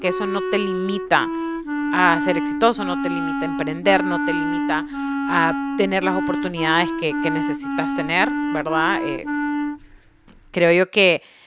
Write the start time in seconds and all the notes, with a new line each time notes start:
0.00 F#4
1.14 E4
1.63 D4
2.74 C#4
3.81 D4
4.88 C#4
5.97 D4
6.53 E4
7.06 D4
7.58 C#4
8.14 D4
8.65 E4
9.22 D4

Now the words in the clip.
Que eso no te limita a ser exitoso, no te limita a emprender, no te limita a tener las oportunidades que, necesitas tener, ¿verdad? Eh, creo yo que